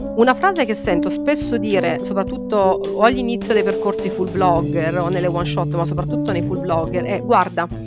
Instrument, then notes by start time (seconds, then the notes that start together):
tuba
0.00 C#4
0.88 D4
1.74 B3
2.61 G3
3.46 A3
4.35 D3
6.08 D4
6.54 C#4
6.94 B3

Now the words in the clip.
Una frase che sento spesso dire, soprattutto o all'inizio dei percorsi full blogger o nelle one shot, ma soprattutto nei full blogger, è guarda,